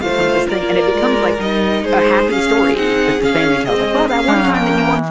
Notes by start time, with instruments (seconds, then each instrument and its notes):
0.00 cello A3, viola F4, violin C5 F5
0.47 cello A#3, violin A#4 D5
0.93 cello G#3
1.38 cello G3, viola D#4, violin D#5
1.83 cello G#3, violin G#4 C5
2.29 viola C#4, cello C#4, violin F5
2.73 cello C4, viola D#4, violin F#5
3.18 viola C#4, cello C#4, violin F5
3.64 viola G#3, cello C4, violin D#5
4.08 cello C#4, viola C#4, violin F5
4.54 cello A#3, violin A#4 G5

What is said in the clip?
It becomes this thing. And it becomes like a happy story that the family tells. Like, well, that one time that you won Ah.